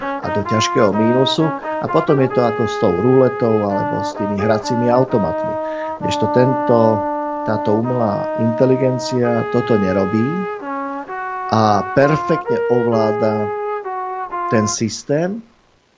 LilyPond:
\new Staff \with { instrumentName = "trombone" } { \time 4/4 \tempo 4 = 130 cis'8 dis'8 f'4 dis'4 cis'8 dis'8 | f'8 g'16 cis'16 gis'2. | d'4 dis'8 gis'8 d'4 dis'4~ | dis'4 d'2.~ |
d'4 dis'2. | gis'2. cis'4 | fis'2 f'4 ais'4 | gis'2 fis'4 f'4 | }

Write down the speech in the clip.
a do ťažkého mínusu a potom je to ako s tou ruletou alebo s tými hracími automatmi. Kdežto tento, táto umelá inteligencia toto nerobí a perfektne ovláda ten systém,